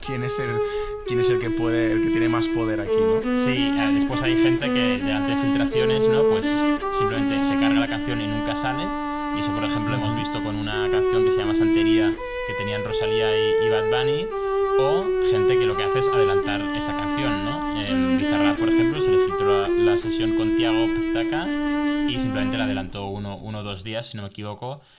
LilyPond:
\new Staff \with { instrumentName = "viola" } { \time 4/4 \tempo 4 = 84 gis'4. fis'8 e'2 | a8 b8 cis'8. d'16 e'8 b8 cis'4 | a4 d'8 g'8 cis'4 d'4~ | d'2. fis'4 |
e'4 b'4 a'2 | g'4 fis'4 g'4 d'4~ | d'4 c'8 d'8 e'8 fis'8 g'8 f'8 | e'2 d'4 c'4 | }